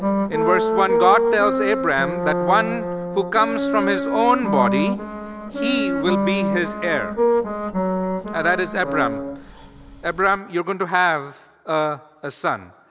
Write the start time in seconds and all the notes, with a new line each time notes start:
0.00 G3
0.31 A3
0.86 A#3
1.37 C4
1.97 F3
3.33 C#4
4.42 G3
4.96 G#3
5.53 C#4
6.05 G3
6.61 G#3
7.15 A#3
7.43 G#3
7.72 F#3
8.23 G#3
8.81 C#3